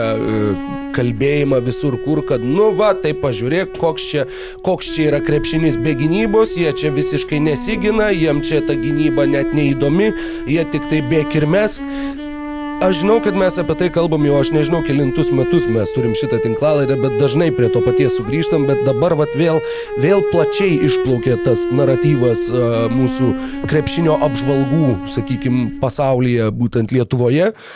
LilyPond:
\new Staff \with { instrumentName = "viola" } { \time 4/4 \tempo 4 = 74 cis'4. fis'2~ fis'8~ | fis'2 e'2 | fis'4 b4 e'2~ | e'4 d'4. cis'8 d'4~ |
d'4. e'4 f'4 a'8~ | a'8 gis'4 fis'4 gis'4 ais'8~ | ais'8 gis'4 fis'8 f'2 | c'4 cis'2. | }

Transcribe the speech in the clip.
e, kalbėjimą visur kur, kad nu va, tai pažiūrėk, koks čia, koks čia yra krepšinis be gynybos, jie čia visiškai nesigina, jiem čia ta gynyba net neįdomi, jie tik tai bėk ir mesk. Aš žinau, kad mes apie tai kalbam jau, aš nežinau, kilintus metus mes turim šitą tinklalaidę, bet dažnai prie to paties sugrįžtam, bet dabar vat, vėl, vėl plačiai išplaukė tas naratyvas uh, mūsų krepšinio apžvalgų, sakykime, pasaulyje, būtent Lietuvoje.